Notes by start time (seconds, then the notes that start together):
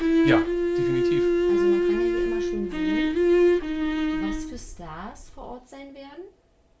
0.00 E4
0.45 F4
2.72 D#4
3.15 F4
3.62 D#4